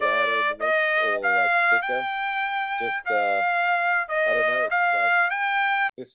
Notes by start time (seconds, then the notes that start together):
0.00 D5
0.60 D#5
1.22 F5
1.82 G5
3.05 F5
4.08 D#5
4.70 F5
5.30 G5